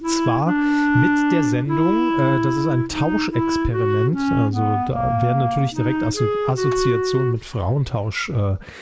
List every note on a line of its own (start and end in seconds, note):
0.00 0.41 E4
0.44 1.65 D4
1.65 2.88 E4
2.90 3.29 D#4
3.29 3.70 E4
3.70 4.10 F#4
4.10 4.50 C#4
4.50 4.90 B3
4.90 5.72 A#3
5.72 6.12 D#4
6.13 6.53 G#4
6.53 7.35 F#4